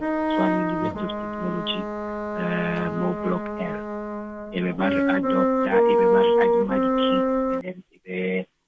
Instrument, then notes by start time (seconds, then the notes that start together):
bassoon
0.00 D#4
0.94 G#3
4.77 C#4
5.22 C4
5.70 A#3
6.68 C4